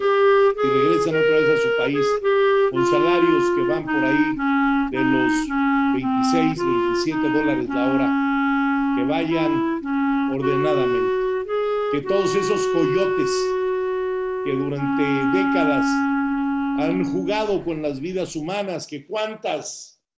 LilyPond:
\new Staff \with { instrumentName = "clarinet" } { \time 4/4 \tempo 4 = 110 g'4 gis'4 ais'4. gis'8 | g'4 f'2 dis'4 | cis'4 dis'4 cis'4 c'4 | f'4 dis'4 cis'2~ |
cis'4 e'4 cis'4 fis'4~ | fis'4 gis'4 fis'2~ | fis'2. cis'4~ | cis'1 | }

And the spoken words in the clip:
y regresan otra vez a su país con salarios que van por ahí de los 26, 27 dólares la hora, que vayan ordenadamente. Que todos esos coyotes que durante décadas han jugado con las vidas humanas, que cuántas